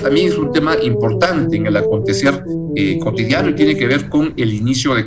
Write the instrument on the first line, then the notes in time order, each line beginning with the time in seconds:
tuba
0.00 G#3
0.43 B3
0.68 A3
0.89 G#3
1.12 F#3
1.36 E3
1.77 A3
2.01 G3
2.22 F#3
2.45 E3
2.66 D3
2.86 E3
3.11 F#3
3.35 D3
3.57 G3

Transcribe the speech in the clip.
también es un tema importante en el acontecer eh, cotidiano y tiene que ver con el inicio de